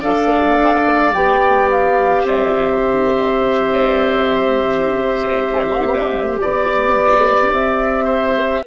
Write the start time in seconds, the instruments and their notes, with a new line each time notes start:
0.00 bassoon D4, clarinet A4, oboe D5, flute F5
1.13 bassoon B3, clarinet G4, flute G5
1.70 flute F5
2.23 bassoon C4, oboe C5, flute E5
6.40 bassoon B3, flute D5, oboe D5
7.51 bassoon C4, flute E5
8.04 oboe C5